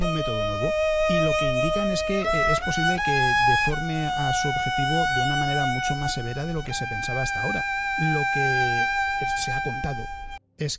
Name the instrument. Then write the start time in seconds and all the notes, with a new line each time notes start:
violin
0.01 D#5
2.23 E5
2.61 F#5
2.97 G#5
3.71 F#5
6.68 G5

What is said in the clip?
un método nuevo. Y lo que indican es que eh, es posible que deforme a su objetivo de una manera mucho más severa de lo que se pensaba hasta ahora. Lo que se ha contado es